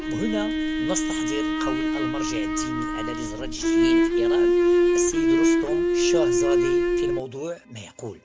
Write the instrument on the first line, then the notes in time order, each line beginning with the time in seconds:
viola
0.00 D#4
3.62 E4
4.10 F4
5.13 E4
5.67 F4